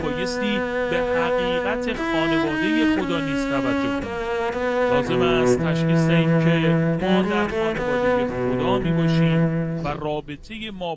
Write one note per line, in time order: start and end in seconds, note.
0.00 1.94 B3
1.97 2.47 E4
2.47 2.99 D#4
3.00 4.02 C#4
4.02 4.53 A#3
4.53 5.05 B3
5.06 5.57 B2
5.57 6.99 E3
7.00 7.23 F#3
7.23 7.49 G#3
7.50 7.76 A3
7.77 8.29 B3
8.29 8.81 B2
8.82 9.86 E3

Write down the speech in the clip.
بایستی به حقیقت خانواده خدا نیز توجه کنیم. لازم است تشخیص دهیم که ما در خانواده خدا می باشیم و رابطه ما